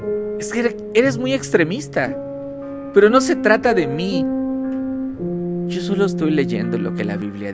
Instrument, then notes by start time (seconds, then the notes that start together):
tuba
0.00 G#3
1.04 C#3
2.05 C#4
3.08 C4
3.64 A#3
4.10 C4
5.19 F3